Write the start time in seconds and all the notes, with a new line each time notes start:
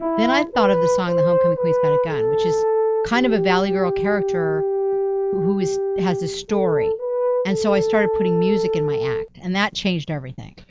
0.00 E4
0.53 B4
1.05 C5
1.56 B4
2.07 A4
3.11 G4
6.48 A4
6.98 B4
7.47 A4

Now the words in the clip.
Then I thought of the song "The Homecoming Queen's Got a Gun," which is kind of a Valley Girl character who, who is has a story, and so I started putting music in my act, and that changed everything.